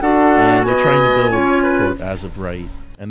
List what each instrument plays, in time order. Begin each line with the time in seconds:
0.00 bassoon D4, clarinet F#4, oboe A4, flute F#5
0.62 bassoon B3, oboe D#5, flute G#5
1.30 bassoon C#4, clarinet F4, oboe C#5
1.63 oboe B4